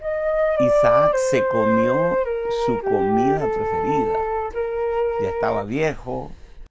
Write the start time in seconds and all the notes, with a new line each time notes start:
0.00 D#5
0.57 D5
1.12 C5
2.25 A#4
2.82 G4
3.39 A4
4.53 A#4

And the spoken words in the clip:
Isaac se comió su comida preferida. Ya estaba viejo,